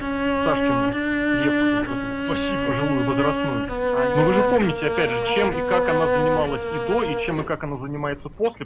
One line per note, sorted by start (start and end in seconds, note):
0.00 0.92 C#4
0.92 1.85 D4
1.85 3.68 C#4
3.68 4.60 B3
4.62 5.52 A#3
5.52 6.44 B3
6.45 7.38 A#3